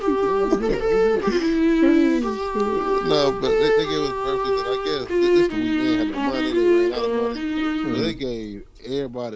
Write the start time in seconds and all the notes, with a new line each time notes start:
0.00 G4
0.62 A4
0.73 A#4
0.80 A4
1.22 G4
1.31 F4
1.40 E4
2.22 G4
3.45 A4
3.84 G4
5.09 F4
5.49 D#4
6.14 C#4
6.33 D#4
6.51 F4
6.95 A#3
7.35 D#4